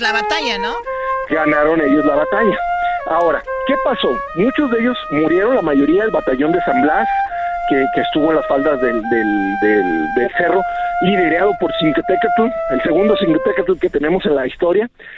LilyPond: \new Staff \with { instrumentName = "flute" } { \time 4/4 \tempo 4 = 140 gis'4 ais'4 c''4 d''4 | dis''4 c''4 f''4 cis''4 | c''4 cis''4 dis''2~ | dis''2. f''4 |
g''4 f''2 dis''4~ | dis''4 g''2. | f''2. e''4 | f''4 e''4 d''4 c''4 | }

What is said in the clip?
la batalla, ¿no? ganaron ellos la batalla. Ahora, ¿qué pasó? Muchos de ellos murieron, la mayoría del batallón de San Blas, que, que estuvo en las faldas del, del, del, del cerro, liderado por Cinquetecatl, el segundo Cinquetecatl que tenemos en la historia,